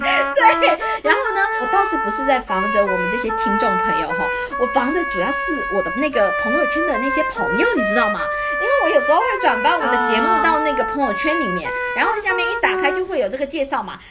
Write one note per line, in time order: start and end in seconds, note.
0.00 0.37 C#4
0.39 0.79 E4
0.80 1.01 A4
1.04 1.23 G#4
1.23 2.45 A4
2.47 2.86 C#5
2.86 3.27 B4
3.28 4.08 A4
4.08 4.49 B4
4.50 6.12 C#5
6.12 6.93 D5
6.93 7.34 C5
7.35 7.76 A#4
7.76 8.17 D#5
8.17 9.19 D5
9.19 9.38 C5
9.38 9.79 B4
9.79 11.00 A4
11.00 11.62 C#5
11.64 12.02 B4
12.02 12.12 A#4
12.13 12.23 G#4
12.29 12.63 A#4
12.63 13.03 F#4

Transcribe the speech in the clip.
对然后呢，我倒是不是在防着我们这些听众朋友哈，我防的主要是我的那个朋友圈的那些朋友，你知道吗？因为我有时候会转发我们的节目啊到那个朋友圈里面，然后下面一打开就会有这个介绍嘛。